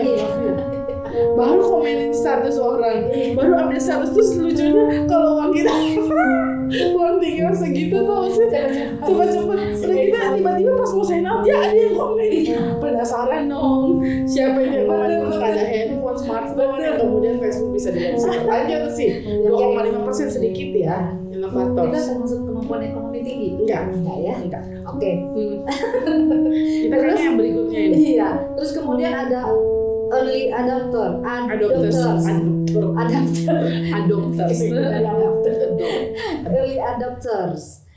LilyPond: \new Staff \with { instrumentName = "tuba" } { \time 4/4 \tempo 4 = 53 cis'4 ais2 c'4 | d'4 dis'8 c'8 f'8 f8 ais4 | gis4 g4 gis4 ais4 | c'4 gis4 cis'4 b4 |
ais4 gis4 fis4 b4 | cis'4 fis4 cis'4 dis'4 | e'8 dis'8 cis'8 b8 a4 b4 | e2. a4 | }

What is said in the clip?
Iya. Baru komenin status orang, Iya. baru update status terus lucunya kalau uang kita warningnya segitu tuh sih cepet-cepet udah kita tiba-tiba pas mau sign out ya ada yang komen. Penasaran dong siapa yang komen terus ada handphone smartphone yang kemudian Facebook bisa dilihat di situ. Lanjut tuh sih. Ya, 2,5 persen sedikit ya inovator. Kita termasuk kemampuan ekonomi tinggi? enggak. Enggak ya? enggak. Oke. Hmm. kita kayaknya yang berikutnya ini. Iya. Terus kemudian ada early adopter, adopters adopters, adopter adopter, adopters early adopters.